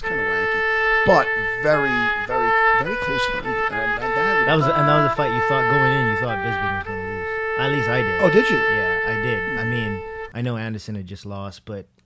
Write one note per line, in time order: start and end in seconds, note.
0.02 1.70 A4
1.70 2.27 G#4
2.30 2.84 A4
2.84 3.42 B4
3.44 3.71 A4
3.71 3.99 G#4
4.00 4.57 A4
4.59 5.16 E4
5.16 6.27 A4
6.27 6.84 G4
6.85 10.28 A4